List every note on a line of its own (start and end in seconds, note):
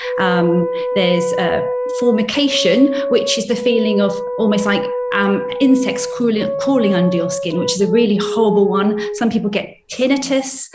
0.00 2.31 B4
2.32 3.47 C#5
3.48 6.36 B4
6.36 7.49 C#5
7.49 7.78 B4
7.79 8.08 A4
8.08 9.24 G#4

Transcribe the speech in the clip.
Um, there's uh, formication, which is the feeling of almost like um, insects crawling, crawling under your skin, which is a really horrible one. Some people get tinnitus.